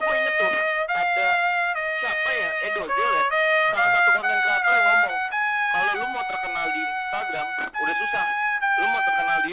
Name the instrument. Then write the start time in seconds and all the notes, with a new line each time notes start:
trumpet
0.00 D#5
0.87 F5
1.74 D#5
2.87 C#5
3.30 D#5
3.76 F5
4.22 F#5
4.63 F5
5.08 F#5
5.31 G#5
5.95 F#5
7.73 G#5
8.60 G5